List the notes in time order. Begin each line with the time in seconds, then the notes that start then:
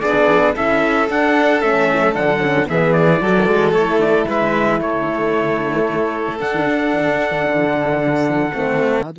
0.00 B3 D4 G#4 D5
0.54 C#4 E4 A4 E5
1.07 D4 F#5
1.59 A3 C#4 E5
2.12 D3 D4 F#5
2.40 C#4
2.64 E3 B3 G#4 E5
2.92 D5
3.21 F#3 F#4 A4
3.46 G#3
3.71 A3 E4 C#5
4.00 D5
4.27 G#3 B4 E5
4.80 A3 A4 C#5
6.39 D4 F#5
7.46 D3
8.52 A3 C4